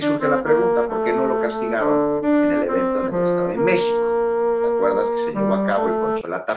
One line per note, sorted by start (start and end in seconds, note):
0.00 0.20 D4
0.20 0.42 C4
0.45 0.88 A#3
0.88 1.77 A3
1.78 2.21 D3
2.21 2.66 D4
2.67 3.11 C4
3.11 3.55 F3
3.55 5.33 A#3
5.34 5.75 G3
5.75 6.19 A3